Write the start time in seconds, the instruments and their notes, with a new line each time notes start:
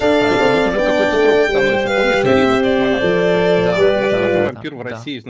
0.00 tuba D4, horn A4, clarinet D5, violin F5
0.39 tuba C4
0.74 tuba B3, horn D4, violin G5
1.12 tuba A3
1.48 tuba G3, horn G4, clarinet C5
1.85 clarinet B4, violin F5
2.24 tuba C4, clarinet C5, violin E5
2.63 violin D5
2.99 tuba F3, horn A4
3.76 tuba G3, horn G4, clarinet B4
4.15 horn F4